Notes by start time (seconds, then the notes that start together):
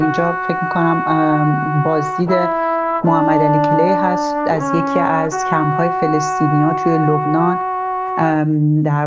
0.00 F#4
2.27 E4
3.03 D4
4.58 C#4
5.31 F#4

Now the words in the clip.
اینجا فکر می‌کنم بازدید محمد علی کلی هست از یکی از کمپ های فلسطینی ها توی لبنان. در